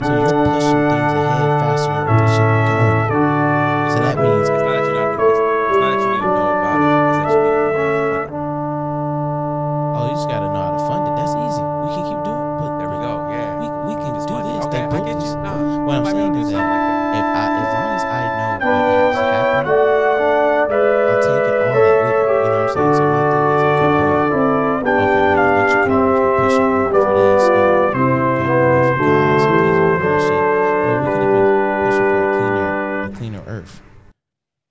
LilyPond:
<<
  \new Staff \with { instrumentName = "trumpet" } { \time 4/4 \tempo 4 = 58 fis''2 e''4 d''4 | e''4 cis''4 d''4 e''4 | fis''1~ | fis''1 |
a''2 g''4 fis''4 | e''2 d''2 | g''8 f''8 e''4 d''4 c''4~ | c''2 b'2 | }
  \new Staff \with { instrumentName = "horn" } { \time 4/4 a'1 | b'4 a'2.~ | a'1~ | a'1~ |
a'2 b'8 cis''8 d''4~ | d''4 cis''4 a'2 | g'2~ g'8 f'8 e'4 | fis'8 g'8 a'4 g'2 | }
  \new Staff \with { instrumentName = "trombone" } { \time 4/4 d'2 cis'4 fis'4 | e'2 d'4. cis'8 | d'1~ | d'1 |
e'2 d'8 e'8 fis'8 d'8 | b'4 a'8 g'8 fis'4. e'8 | d'4 c'4 b4 c'8 b8 | a4 d'2. | }
  \new Staff \with { instrumentName = "tuba" } { \time 4/4 d2 a,4 d4 | gis4 a8 g8 fis8 d8 a4 | d1~ | d2. d'4~ |
d'4 cis'4 b4 a4 | gis4 a4 d4 d'8 c'8 | b4 c'4 g4 c4 | d8 e8 fis4 g2 | }
>>